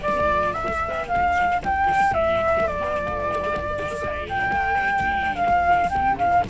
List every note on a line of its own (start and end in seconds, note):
0.01 0.53 D5
0.53 1.06 E5
1.07 1.61 F5
1.64 2.14 G5
2.14 2.67 E5
2.67 4.27 D5
4.28 5.35 G5
5.35 5.88 F5
5.89 6.16 G5
6.18 6.44 F5